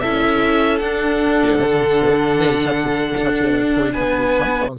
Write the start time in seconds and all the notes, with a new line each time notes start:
0.00 C#4 E4 A4 E5
0.78 D4 F#5
1.58 D3
3.16 D4
3.92 B3 B4 G#5